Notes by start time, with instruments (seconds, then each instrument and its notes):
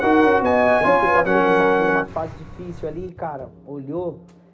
0.00 tuba D#4, trombone F#4, horn A#4, trumpet F#5
0.23 tuba C#4
0.41 tuba B3, horn D#5, trumpet G#5
0.83 tuba C#4, trombone F4, horn C#5
1.06 horn B4
1.24 tuba F#3, trombone C#4, horn A#4, trumpet F#5